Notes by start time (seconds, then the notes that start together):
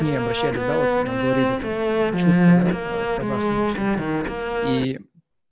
0.00 A#3
0.56 B3
1.06 C4
1.62 A3
2.13 F3
2.71 A#3
3.21 G#3
3.76 G3
3.98 D#3
4.27 A#3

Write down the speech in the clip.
ней обращались, да, вот э, говорили там чурка, да, э, казахам вообще это. И,